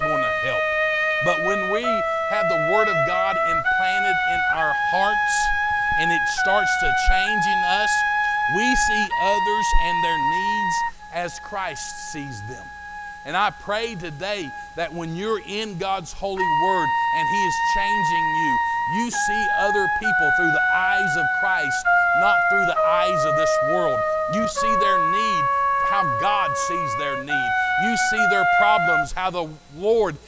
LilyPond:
\new Staff \with { instrumentName = "trumpet" } { \time 4/4 \tempo 4 = 66 dis''2 e''2 | fis''4 gis''2 fis''4 | gis''2 ais''2 | gis''1~ |
gis''2 ais''2~ | ais''4 gis''4 fis''2 | f''4 dis''2 cis''4~ | cis''2 fis''4 f''4 | }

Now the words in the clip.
going to help. But when we have the Word of God implanted in our hearts and it starts to change in us, we see others and their needs as Christ sees them. And I pray today that when you're in God's holy word and He is changing you, you see other people through the eyes of Christ, not through the eyes of this world. You see their need, how God sees their need. You see their problems, how the Lord